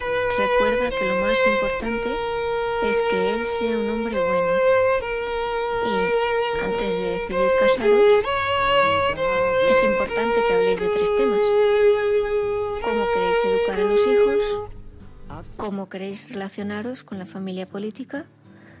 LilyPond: \new Staff \with { instrumentName = "violin" } { \time 4/4 \tempo 4 = 131 b'2 c''2 | ais'1~ | ais'4 c''2 ais'4~ | ais'1 |
c''4 gis'4 cis''2 | c''2 ais'4. gis'8~ | gis'1 | ais'2 gis'2 | }